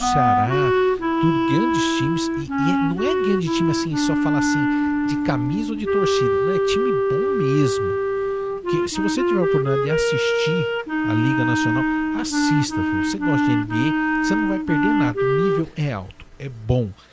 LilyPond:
\new Staff \with { instrumentName = "clarinet" } { \time 4/4 \tempo 4 = 123 b4 fis'4 e'2~ | e'4 cis'4 fis'4 e'4 | d'1 | g'1~ |
g'4.~ g'16 f'8 dis'8 f'8 g'8 gis'16~ | gis'16 ais'2 dis'4.~ dis'16~ | dis'4~ dis'16 d'8. dis'4 d'4 | dis'2 d'4 g'4 | }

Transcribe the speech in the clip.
Ceará, tudo grandes times. E, e é, não é grande time assim, só falar assim, de camisa ou de torcida. Não, é time bom mesmo. Que, se você tiver a oportunidade de assistir a Liga Nacional, assista. Filho. Você gosta de NBA, você não vai perder nada. O nível é alto, é bom.